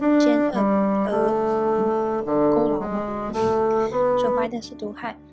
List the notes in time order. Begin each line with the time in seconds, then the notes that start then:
0.00 D4
0.53 G3
1.10 A3
2.25 D3
2.79 G#3
3.33 A3
3.90 B3